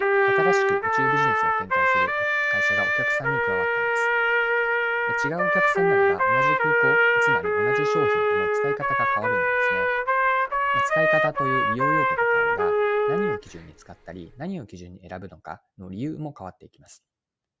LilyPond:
\new Staff \with { instrumentName = "trumpet" } { \time 4/4 \tempo 4 = 143 g'2 a'2 | c''4 d''2~ d''8. ais'16~ | ais'1~ | ais'8. d''4 g'4 c''4 ais'16~ |
ais'4.~ ais'16 gis'2~ gis'16~ | gis'4 cis''4 b'2 | c''4 cis''4 dis''4 cis''4 | c''4 ais'4 gis'2 | }